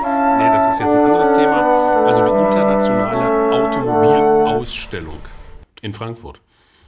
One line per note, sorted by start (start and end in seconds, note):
0.00 0.77 C#4
0.00 0.78 E4
0.00 0.38 F5
0.00 0.79 A5
0.38 0.76 E5
0.78 3.08 D4
0.78 1.17 D4
0.78 1.54 A4
0.78 2.29 F#5
1.17 1.52 C#4
1.52 1.91 B3
1.52 3.08 B4
1.93 2.31 A3
2.29 3.08 G3
2.29 3.82 E5
3.09 3.83 A3
3.09 3.86 C#4
3.09 4.62 A4
3.83 4.60 D3
3.83 4.63 A3
3.83 4.62 F#5